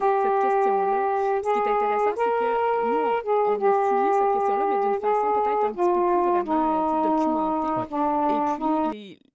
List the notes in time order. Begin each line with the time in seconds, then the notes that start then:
0.00 G4
1.42 G#4
2.16 A#4
3.22 G#4
3.57 G4
4.99 G#4
5.73 F4
6.43 D#4
7.87 D4
8.57 D#4